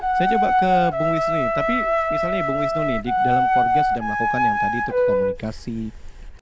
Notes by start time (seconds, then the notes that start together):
0.00 F#5
0.91 E5
3.04 F#5
3.99 G#5
4.90 B4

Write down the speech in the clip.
saya coba ke Bung Wisnu nih. Tapi misalnya Bung Wisnu nih di dalam keluarga sudah melakukan yang tadi itu komunikasi,